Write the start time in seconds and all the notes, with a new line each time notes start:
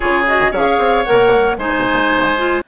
0.00 C#3 F4 G#4 C#5
0.26 F#4 D#5
0.50 C#4 G#4 C#5 F5
0.78 C4
1.04 A#3 A#4 F#5
1.57 G#3 D#4 C5 G#5
2.37 F4